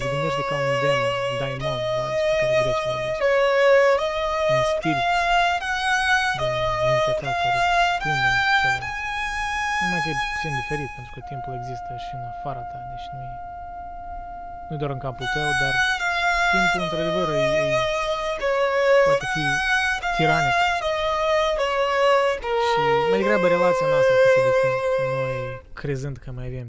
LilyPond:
\new Staff \with { instrumentName = "violin" } { \time 4/4 \tempo 4 = 75 cis''2 dis''2 | cis''4 dis''4 f''4 fis''4 | dis''4 f''4 g''4 gis''4~ | gis''2 f''2~ |
f''2. fis''4 | f''4 dis''2 cis''4 | fis''4 f''4 dis''4 cis''4 | ais'4 c''2. | }